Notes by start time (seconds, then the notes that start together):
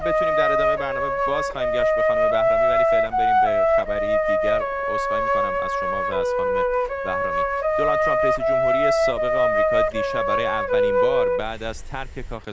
0.00 D#5
0.76 C#5
1.56 D#5
2.31 E5
3.10 F#5
3.45 E5
3.85 D#5
4.59 C#5
6.11 B4
6.88 C#5
7.61 D#5
8.38 E5
9.14 D#5
9.92 C#5
10.68 B4